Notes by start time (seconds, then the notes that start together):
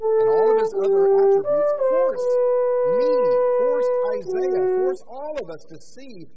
0.00 A4
0.73 G4
1.43 D5
1.78 C5
2.14 B4
4.25 F#4